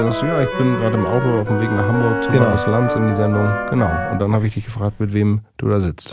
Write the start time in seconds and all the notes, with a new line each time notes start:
0.00 G#3 E4 B4 E5
0.27 E3 G#4
0.50 F#3 F#4 C#5
0.95 A#4
1.20 E4
1.43 B2 D#4 F#4 B4
1.90 A#3 C#4 C#5
2.34 B3 D5
2.84 D3
3.05 A#3
3.29 B2 G#3 F4
3.75 F#3 A#3 F#4 C#5